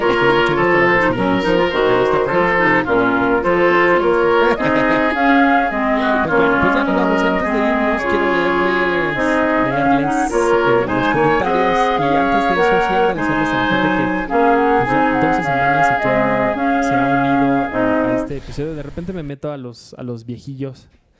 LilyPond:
<<
  \new Staff \with { instrumentName = "flute" } { \time 4/4 \tempo 4 = 105 cis''4. c''8 ais'4 c''4~ | c''4 ais'4 c''4 cis''4 | dis''4 f''4 dis''4 cis''4 | dis''2 cis''2 |
dis''4 f''8 fis''8 cis''4 gis''4 | fis''4 f''4 fis''4 gis''4~ | gis''4 f''8 fis''8 gis''8 fis''8 f''4 | dis''4 f''2 dis''4 | }
  \new Staff \with { instrumentName = "oboe" } { \time 4/4 ais'4 a'4 ais'2 | a'4 f'4 a'4 ais'4 | gis'2~ gis'8 fis'8 f'4 | ais'4 gis'2.~ |
gis'2 ais'4 c''8 cis''8 | dis''4 cis''2 c''4~ | c''4 gis'2.~ | gis'1 | }
  \new Staff \with { instrumentName = "clarinet" } { \time 4/4 f'4.~ f'16 dis'16 cis'8 dis'16 f'16 fis'4 | f'8 dis'8 cis'4 f'2 | dis'4 cis'4 c'4 cis'4~ | cis'4 c'4 f'2 |
dis'4 cis'8 dis'8 f'4 dis'4 | gis'2 ais'4 dis'4~ | dis'4 cis'4 dis'4 cis'4 | gis4 cis'2 dis'4 | }
  \new Staff \with { instrumentName = "bassoon" } { \time 4/4 ais4 f4 fis8 f8 dis4 | f4 ais,4 f4 ais4 | c'4 cis'4 gis4 ais8 gis8 | fis4 gis4 cis2 |
c'4 cis'4 ais4 gis8 ais8 | c'4 cis'4 ais4 gis4 | fis4 ais4 c'4 cis'4 | c'4 cis'2 c'4 | }
>>